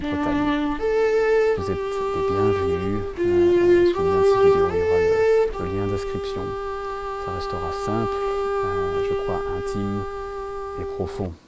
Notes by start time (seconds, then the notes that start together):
0.01 D4
0.79 A4
1.56 G4
3.17 F4
3.94 G4
4.70 A4
5.53 G4